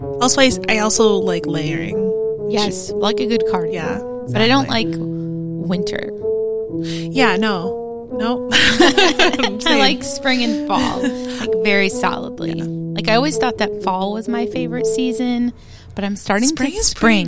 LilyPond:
\new Staff \with { instrumentName = "tuba" } { \time 4/4 \tempo 4 = 126 cis4 fis4 a4 d8 e8 | a4 gis8 fis8 gis4 a4 | b4 b,4 e2 | gis4 a4 e4 a4 |
ais4 b2.~ | b4 cis'4 d'4 b4 | a4 b4 e2 | a8 gis8 fis4 gis8 e8 a4 | }